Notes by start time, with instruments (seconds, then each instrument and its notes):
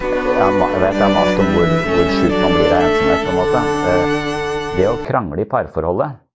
0.00 cello B3, viola D4, violin F#4 B4
0.70 cello A3
0.91 cello G3, violin B4 D5
1.17 cello F#3
1.39 cello G3, violin E5
1.61 cello E3
1.83 cello A3, viola C#4, violin A4
2.07 cello G3
2.28 cello F#3, viola D4, violin D5
2.53 cello D3
2.77 cello A3, violin E5
3.00 viola C#4
3.21 cello D3, viola D4, violin F#5